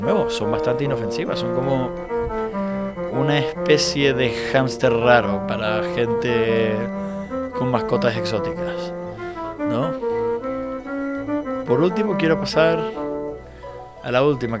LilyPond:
\new Staff \with { instrumentName = "bassoon" } { \time 4/4 \tempo 4 = 144 ais4 dis4 ais,4 f4~ | f4 ais8 a8 g4 f8 dis8~ | dis8 f4 ais,2 ais8 | a8 g4 f4 ais8 a8 g8~ |
g4. c'8 b8 a8 g8 f8 | e8 f4. f'8 e'8 d'8 c'8 | ais4 c'4 cis'4 d'8 c'8 | ais8 a8 g4 a4 d4 | }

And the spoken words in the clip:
nuevo, son bastante inofensivas, son como una especie de hámster raro para gente con mascotas exóticas. ¿No? Por último, quiero pasar a la última